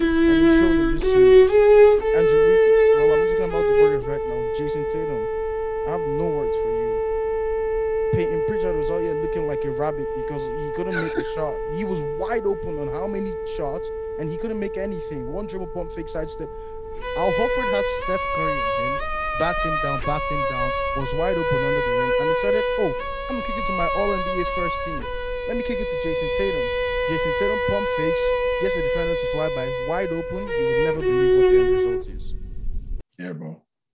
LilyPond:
\new Staff \with { instrumentName = "viola" } { \time 4/4 \tempo 4 = 60 e'4 fis'8 gis'8 a'4. gis'8 | a'1~ | a'1~ | a'1~ |
a'4 b'4 cis''4 dis''4 | cis''4 b'2 cis''4~ | cis''4 b'2.~ | b'2~ b'8 ais'8 fis'4 | }